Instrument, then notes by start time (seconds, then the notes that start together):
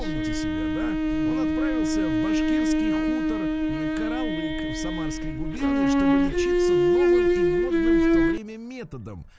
viola
0.00 D#4
5.60 C#4
6.31 F4
7.71 E4